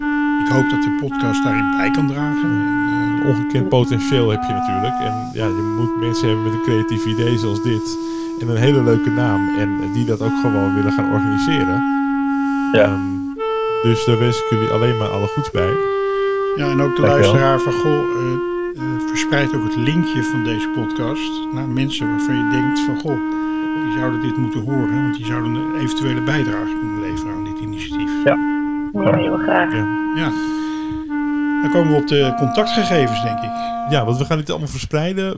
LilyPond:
\new Staff \with { instrumentName = "clarinet" } { \time 4/4 \tempo 4 = 56 d'4 cis'4 d'4. cis'8 | b4 e'2. | d'4. cis'2~ cis'8~ | cis'8 a'2 g'4 f'8~ |
f'4. dis'2~ dis'8~ | dis'8 d'4 dis'4. d'8 dis'8~ | dis'2 d'4 dis'4~ | dis'4 d'4 ais2 | }